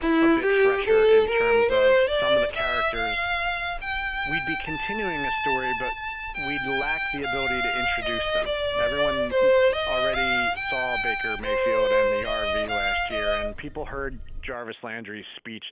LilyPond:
\new Staff \with { instrumentName = "violin" } { \time 4/4 \tempo 4 = 142 e'4 g'4 a'4 ais'4 | c''4 d''4 e''4 f''4~ | f''4 g''2 a''4~ | a''2. g''4~ |
g''4 f''2 dis''4 | d''2 c''4 dis''4 | f''4 g''2 c''4~ | c''4 dis''4 f''4 dis''4 | }